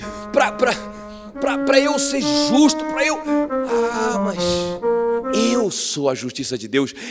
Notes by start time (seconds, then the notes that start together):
0.01 G#3
1.34 C#4
2.20 D4
2.61 D#4
3.25 D4
3.48 C4
3.68 A#3
3.92 A3
4.11 G3
4.34 F3
4.81 A#3
5.22 C4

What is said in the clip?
para eu ser justo, para eu. Ah, mas eu sou a justiça de Deus,